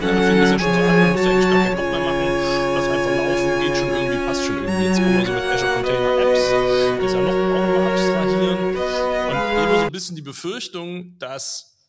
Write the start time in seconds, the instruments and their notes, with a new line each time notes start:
0.00 cello F#3, viola C#4, violin A4 F#5
0.58 cello F3, viola G#4, violin C#5 G#5
1.13 cello F#3, viola F#4, violin A5
1.74 cello C#3, viola F4, violin G#5
4.07 cello C#4
4.66 cello F#3, viola F#4, violin A#5
4.95 viola F4, violin G#5
5.24 cello A#3, viola F#4, violin F#5
5.82 cello B3, violin B4 D#5
6.41 cello B2
6.97 cello F#3, violin A#4 C#5
8.73 cello B3, violin B4 D#5
9.32 cello G#3, viola G#4, violin F5